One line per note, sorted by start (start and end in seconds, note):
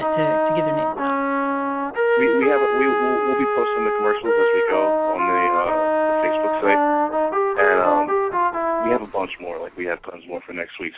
0.00 0.96 D#4
0.98 1.94 C#4
1.94 2.41 A#4
2.41 4.21 G#4
4.25 4.70 A#4
4.70 5.18 D#4
5.18 5.66 F4
5.67 6.63 D#4
6.63 7.11 D4
7.11 7.31 D#4
7.31 7.55 G4
7.57 7.81 G#4
7.83 8.07 D4
8.07 8.31 G4
8.32 8.53 F4
8.53 9.01 E4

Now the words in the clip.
yet to to give their names out. We we have a, we we'll, we'll be posting the commercials as we go on the uh the Facebook site, and um we have a bunch more. Like we have tons more for next week.